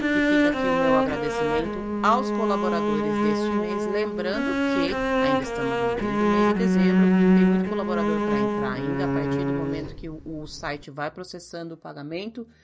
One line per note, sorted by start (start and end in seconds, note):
0.00 0.53 D4
0.53 1.07 C4
1.11 1.63 A#3
1.63 4.33 G#3
4.33 4.87 C#4
4.90 5.42 C4
5.42 5.97 A#3
6.00 6.55 G#3
6.55 7.64 F#3
7.65 8.74 G#3
8.74 9.83 C#3